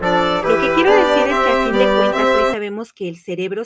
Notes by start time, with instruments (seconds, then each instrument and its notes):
0.00 bassoon F3, trombone D4, trumpet A4, violin D5
0.42 bassoon E3, trombone E4, trumpet G4, violin B4
0.85 bassoon B3, trombone D4, violin D5
1.28 trombone C4, bassoon C4, violin E5
1.70 trombone G3, bassoon B3, violin D5
2.11 trombone C4, bassoon C4, violin E5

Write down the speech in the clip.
Lo que quiero decir es que a fin de cuentas hoy sabemos que el cerebro